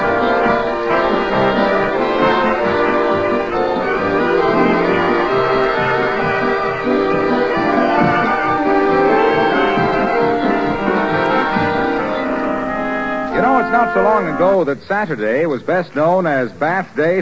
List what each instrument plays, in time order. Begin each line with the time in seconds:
0.00 bassoon A#3, clarinet A#3, oboe F4
0.06 flute D5
0.66 clarinet F4, oboe A#4
0.98 bassoon G#3
1.27 bassoon G3, clarinet G4, flute D#5
1.91 bassoon A3, clarinet F4, oboe C5, flute C5
2.56 bassoon A#3, oboe A#4, flute D5
3.23 bassoon A#2
3.49 flute D#5
3.80 bassoon D#3, clarinet G4
7.61 bassoon D4, clarinet F4, flute F5
8.22 bassoon D#4, clarinet D#4, flute G5
8.54 bassoon D4
8.89 bassoon C4, oboe C5
9.19 bassoon A#3
9.49 bassoon G#3, flute F5
10.11 bassoon A#3, clarinet D4, oboe A#4
10.45 bassoon G#3
10.77 bassoon G3, clarinet D#4, flute G5
11.10 bassoon F3
11.39 bassoon D#3
11.73 clarinet C#4
12.00 bassoon G#3, clarinet C4, flute D#5
12.67 oboe G#4
13.28 bassoon A3, oboe F4, flute F5
13.92 clarinet A#3, bassoon A#3, flute C#5
14.24 bassoon G#3, clarinet C4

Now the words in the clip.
You know, it's not so long ago that Saturday was best known as bath day